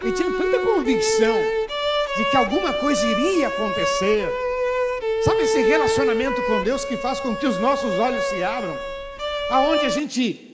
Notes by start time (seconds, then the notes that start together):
0.01 F#4
0.84 A4
1.69 D5
2.06 C#5
2.50 D5
3.33 C#5
4.17 B4
5.00 A4
6.23 B4
6.70 C#5
9.19 D5